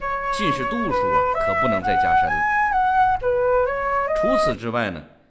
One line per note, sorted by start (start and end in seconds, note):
0.01 0.90 C#5
0.90 1.34 B4
1.34 1.80 E5
1.82 2.27 F#5
2.27 2.71 G#5
2.71 3.17 F#5
3.21 3.66 B4
3.66 4.07 C#5
4.07 4.53 D#5